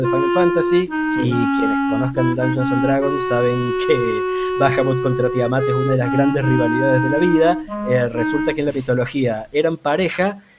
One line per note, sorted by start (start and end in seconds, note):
0.00 0.85 F4
0.87 1.27 D#4
1.27 2.12 C#4
2.14 2.35 E4
2.37 2.55 D#4
2.55 2.97 C#4
2.98 5.54 F#4
5.55 5.97 G#4
5.98 6.38 C#4
6.38 7.64 D#4
7.64 8.07 G#3
8.13 8.56 D#4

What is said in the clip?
de Final Fantasy, y quienes conozcan Dungeons and Dragons saben que Bahamut contra Tiamat es una de las grandes rivalidades de la vida. Eh, resulta que en la mitología eran pareja,